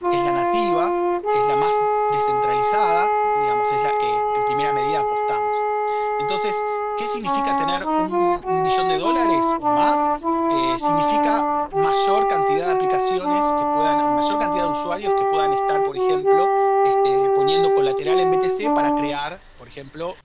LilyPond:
\new Staff \with { instrumentName = "saxophone" } { \time 4/4 \tempo 4 = 100 f'2 gis'2~ | gis'1~ | gis'1 | cis'4 dis'8 f'8 fis'4 e'4 |
d'4 e'4 d'4. g'8~ | g'4 fis'4 d'2~ | d'4 g'4. fis'8 g'4~ | g'2 fis'4 d'4 | }